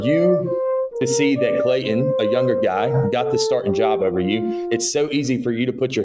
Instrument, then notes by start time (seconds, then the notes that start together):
horn
0.00 D5
0.45 C5
0.92 A#4
1.35 D5
1.83 C5
2.72 A#4
3.16 A4
3.61 G4
4.03 F4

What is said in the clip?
you to see that Clayton, a younger guy, got the starting job over you. It's so easy for you to put your